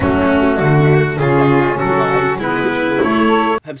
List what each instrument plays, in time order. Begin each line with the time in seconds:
0.00 double bass F#3, saxophone A3, violin C#4, trumpet F#4
0.58 double bass D3, violin F#4
1.18 double bass C#3, saxophone C#4, violin F4, trumpet G#4
1.78 double bass F#3, violin F#4, trumpet A4
2.38 double bass G#3, saxophone B3, violin E4, trumpet B4
3.01 saxophone A3, double bass A3, trumpet C#5
3.27 saxophone A4